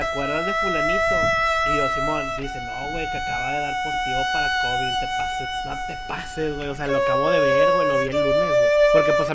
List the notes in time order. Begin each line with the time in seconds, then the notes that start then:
0.01 E5
2.42 F#5
6.87 C#5
8.12 D5